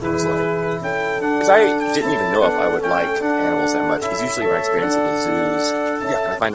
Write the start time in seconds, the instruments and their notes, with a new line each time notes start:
0.00 tuba E3, trombone E4, horn G#4, trumpet B4
0.80 tuba C#4, horn A4, trumpet G5
1.20 tuba D4, trombone D4, trumpet F#5
1.80 trumpet G5
2.00 tuba C#4, trombone E4, trumpet A5
2.41 tuba B3, trombone D4, trumpet F#5
2.79 tuba A3, trombone C#4, trumpet G5
3.20 trombone D4, tuba D4, trumpet F#5
4.00 tuba C#4, trombone E4, trumpet E5
4.39 tuba A3, trombone A4, horn C#5
4.79 tuba D4, horn D5, trumpet F#5
6.00 tuba C#4, horn E5, trumpet A5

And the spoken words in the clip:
I was like. Because I didn't even know if I would like animals that much. Because usually my experience is with zoos, Yeah. and I find